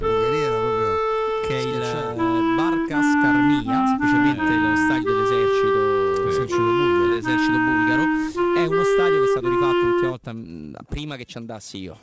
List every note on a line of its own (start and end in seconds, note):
0.01 2.16 A4
2.16 2.88 E4
2.89 3.62 D4
3.63 3.98 C4
3.98 4.34 D4
4.35 5.03 D#4
5.03 6.47 G4
6.48 7.21 F4
7.21 8.29 D#4
8.34 8.68 F4
8.68 9.40 G4
9.41 10.13 F4